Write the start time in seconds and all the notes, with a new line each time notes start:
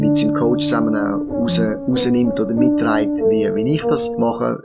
0.00 D4
1.29 C#4
1.93 B3
2.24 C#4
2.56 D4
3.18 A3
3.81 A#3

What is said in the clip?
mit seinem Coach zusammen auch raus, mhm. rausnimmt oder mitträgt, wie, wie ich das mache.